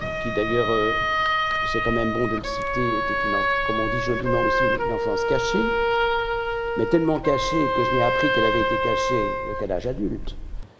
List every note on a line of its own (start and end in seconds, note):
0.00 2.40 D#5
2.43 4.23 C#5
4.24 4.78 C5
4.78 7.18 A#4
7.23 9.63 C5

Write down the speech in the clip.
qui d'ailleurs, euh, c'est quand même bon de le citer, était une, comme on dit joliment aussi, une enfance cachée, mais tellement cachée que je n'ai appris qu'elle avait été cachée qu'à l'âge adulte